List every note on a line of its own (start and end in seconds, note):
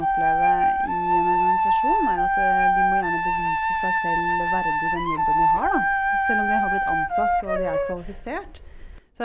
0.00 0.86 G5
0.86 2.16 A5
2.16 3.02 G5
3.02 4.95 A5
4.95 5.05 B5
5.05 5.15 C6
5.16 5.60 A5
5.60 7.09 G5
7.09 7.41 F5
7.45 7.55 D#5
7.55 7.98 C#5